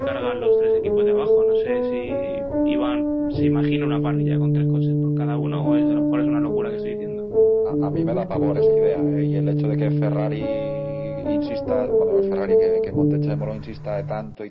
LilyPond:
\new Staff \with { instrumentName = "tuba" } { \time 4/4 \tempo 4 = 144 cis'8 b8 a4 gis4 a4 | b4 cis'4 d'2 | d1~ | d4. d'2 gis8~ |
gis4. a4 d8 e8 fis8 | d8 a4 d2~ d8~ | d4 cis'2 d'8 cis'8 | b8 a8 g4 a4 d4 | }